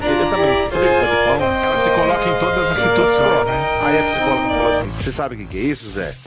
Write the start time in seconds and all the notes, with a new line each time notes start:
0.00 D4 F4 D5 A#5
0.33 E4 G4
0.69 F4 G#4 C5 G#5
1.03 A#4 D5
1.37 C4 C5 D#5 G5
1.73 A#3
2.06 G#3 F5
2.76 A#3 A#4 D5
3.46 D#4 D#5 G5
3.79 D4
4.16 C4 D#4
4.48 A#3 D5